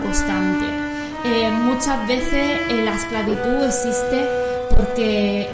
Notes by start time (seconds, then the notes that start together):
0.00 D4
1.11 D#4
2.17 E4
3.33 B3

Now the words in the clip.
constante. Eh, muchas veces la esclavitud existe porque